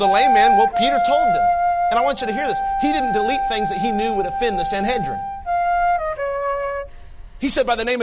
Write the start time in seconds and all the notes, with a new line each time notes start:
0.00 G5
0.72 F5
2.12 G5
5.45 F5
5.98 D#5
6.16 C#5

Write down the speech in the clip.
the lame man, well, Peter told them. And I want you to hear this. He didn't delete things that he knew would offend the Sanhedrin. He said, by the name